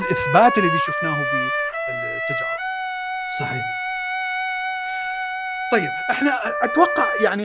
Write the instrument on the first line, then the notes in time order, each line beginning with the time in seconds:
trumpet
0.00 B4
0.43 C#5
0.85 D5
1.72 E5
2.58 F#5
6.44 D5